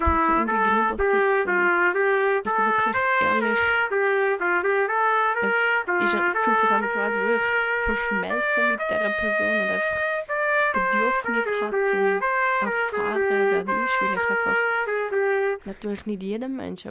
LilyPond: \new Staff \with { instrumentName = "trumpet" } { \time 4/4 \tempo 4 = 123 e'4 a'4 g'4 f'4 | g'4 a'4 c''4 ais'4 | g'4 f'8 g'8 a'4 ais'4 | f'4 a'4 ais'2~ |
ais'4 d''4 dis''2~ | dis''4 d''4 c''4 ais'8 gis'8 | g'4 c''4 ais'8 gis'8 g'4 | c''4 ais'4. gis'8 g'4 | }